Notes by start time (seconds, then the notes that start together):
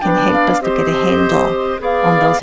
0.00 B3 D4 D5 G5
0.32 F5
0.59 C4 G4 D#5
0.65 C5
1.79 B3 G#4 D5 F5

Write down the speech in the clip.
can help us to get a handle on those